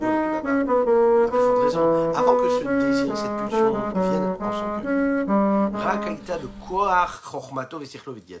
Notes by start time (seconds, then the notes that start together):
0.00 D#4
0.43 C#4
0.66 B3
0.85 A#3
1.29 B3
1.72 E3
2.15 B3
2.64 C#4
3.07 G#3
3.50 A3
3.72 G#3
3.93 F#3
4.39 G#3
4.82 C#4
5.26 G3
5.72 G#3